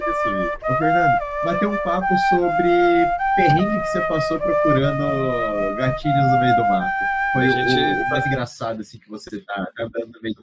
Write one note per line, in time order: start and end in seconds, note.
0.00 0.58 D5
0.62 0.80 D#5
0.80 1.19 F5
1.19 1.99 D5
2.00 2.40 G5
2.40 3.18 F5
3.18 3.58 G5
3.58 4.38 D#5
4.39 4.79 D5
4.80 6.00 D#5
6.03 6.79 F5
6.79 8.39 G5